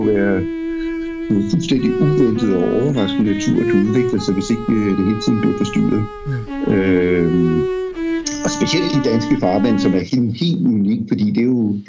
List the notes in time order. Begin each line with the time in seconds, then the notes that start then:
0.01 E4
1.78 F#4
2.35 B3
2.95 C#4
3.26 D#4
3.55 F4
3.85 F#4
4.17 G#4
6.47 C#4
7.03 F#4
7.95 E4
8.24 D4
9.42 C#4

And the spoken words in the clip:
være noget fuldstændig uventet og overraskende natur, der udvikler sig, hvis ikke øh, det hele tiden bliver forstyrret. Mm. Øh, og specielt de danske farvand, som er helt, helt unik, fordi det er jo, det